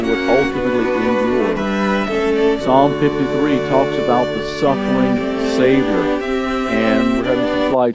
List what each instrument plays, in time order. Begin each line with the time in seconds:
0.00 cello A#3, viola C#4, violin F#4 F#5
0.52 cello B3, viola D4, violin B4
1.30 cello A3
1.55 cello G3, violin B4 E5
2.07 cello A3, viola C#4, violin A4
2.34 violin D5
2.58 cello D3, viola A3, violin F#4
4.64 cello G3, viola B3, violin G4
5.18 cello A3, viola C4
5.70 cello B3, viola D4
6.20 cello C4, viola C4, violin E5
7.24 cello B3, viola D4, violin D5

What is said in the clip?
would ultimately endure. Uh, Psalm 53 talks about the suffering Savior. And we're having some slide